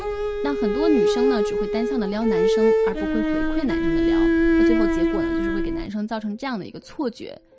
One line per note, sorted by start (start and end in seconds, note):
0.00 2.20 G#4
2.22 2.94 A4
2.94 3.67 D#4
3.67 5.86 E4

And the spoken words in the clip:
那很多女生呢只会单向的撩男生，而不会回馈男生的撩。那最后结果呢就是会给男生造成这样的一个错觉，